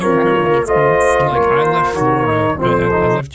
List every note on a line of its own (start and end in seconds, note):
0.00 0.35 C4
0.00 0.65 F4
0.00 0.66 A#4
0.00 0.64 C#5
0.35 0.64 A#3
0.64 1.28 A3
0.64 1.95 F4
0.64 1.29 C5
0.64 1.31 D#5
1.29 1.93 A#3
1.29 2.57 A#4
1.29 1.62 C#5
1.62 1.93 C5
1.93 2.57 D#3
1.93 2.25 F#4
1.93 2.59 C#5
2.25 2.57 D#4
2.57 3.21 F3
2.57 2.89 C4
2.57 3.21 A4
2.57 3.21 C5
2.90 3.21 D#4